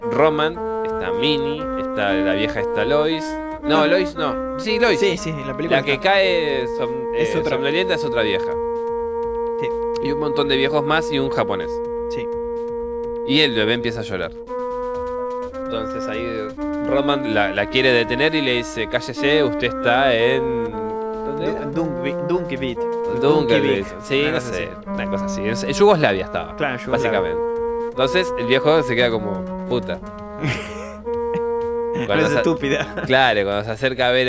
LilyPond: \new Staff \with { instrumentName = "bassoon" } { \time 4/4 \tempo 4 = 58 ais8 a8 ais8 c'8 d'8 ais8 dis'8 d'8 | c'8 ais8 gis4 ais2~ | ais1~ | ais2 b4 c'4 |
d'4 dis'4. d'8 c'8 ais8 | a4 f4 ais4 gis4 | g4 gis4 ais4 b4 | fis4 gis4 ais4 b8 gis8 | }